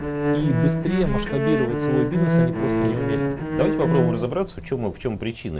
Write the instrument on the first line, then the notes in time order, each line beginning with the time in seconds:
cello
0.00 D3
0.40 E3
0.86 F#3
1.05 G#3
1.28 A3
1.69 D3
2.13 E3
2.53 A2
2.94 C#3
3.39 D#3
3.82 E3